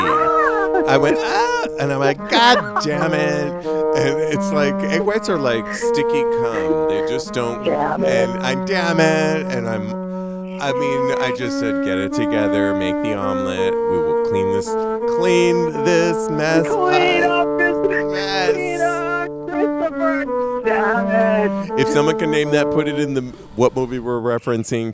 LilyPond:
\new Staff \with { instrumentName = "bassoon" } { \time 4/4 \tempo 4 = 83 dis2. gis4 | f4 dis4 g4 gis4 | ais4 dis4 gis4 fis4~ | fis2~ fis8. b4 cis'16~ |
cis'8. d'4. c'8 ais4~ ais16~ | ais16 a8 ais4 a4 d4~ d16~ | d2. d'8 cis'8 | b8 a8 g4 a4 d4 | }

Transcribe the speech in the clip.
Ah! I went, ah, and I'm like, God damn it. And it's like, egg whites are like sticky cum. They just don't. Damn it. And I, damn it. And I'm, I mean, I just said, get it together, make the omelet. We will clean this, clean this mess. Clean up. up this Mess. Clean up, Christopher. Damn it. If someone can name that, put it in the what movie we're referencing.